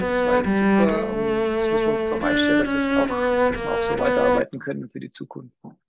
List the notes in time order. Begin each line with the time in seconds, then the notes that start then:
0.00 B3
0.45 G3
0.90 A3
2.21 D4
2.65 C#4
3.09 B3
3.55 A#3
3.98 B3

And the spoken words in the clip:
Das war jetzt super. Und das müssen wir uns darauf einstellen, dass es auch, dass wir auch so weiterarbeiten können für die Zukunft.